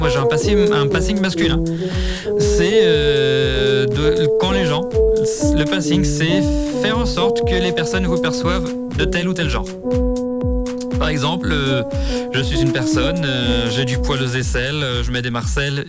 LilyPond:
\new Staff \with { instrumentName = "tuba" } { \time 4/4 \tempo 4 = 134 b8 ais8 gis4 fis4 e4 | fis4 gis4 a2 | gis4 a4 b4 a4 | d'4 d4 d'4 b4 |
ais2 b2 | fis2 b2~ | b2 cis'4 b4 | e'8 dis'8 cis'4 b2 | }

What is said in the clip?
un passing, un passing masculin. C'est quand les gens, le passing, c'est faire en sorte que les personnes vous perçoivent de tel ou tel genre. Par exemple, euh, je suis une personne, euh, j'ai du poil aux aisselles, euh, je mets des marcelles